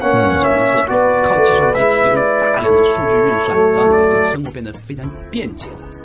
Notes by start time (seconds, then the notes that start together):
0.00 A#3 C#4 C#5 F#5
0.43 E5
0.87 B3 F#4 B4 D5
1.35 A3
1.74 G#3 E4 E5
2.16 D5
2.62 A3 A4 C#5
3.49 F#3 A3
3.92 D5